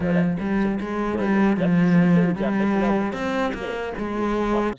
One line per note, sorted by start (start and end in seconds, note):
0.00 0.37 F3
0.39 0.79 G3
0.80 1.18 G#3
1.18 1.56 G3
1.56 2.35 F3
2.35 3.12 G3
3.12 3.52 C4
3.53 3.93 A#3
3.98 4.73 G#3